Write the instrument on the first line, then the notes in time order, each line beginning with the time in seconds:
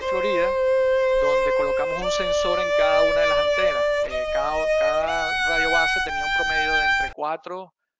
violin
0.00 C5
2.02 D5
4.10 D#5
5.07 F#5
6.08 G5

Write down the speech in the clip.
Florida donde colocamos un sensor en cada una de las antenas. Eh, cada, cada radio base tenía un promedio de entre 4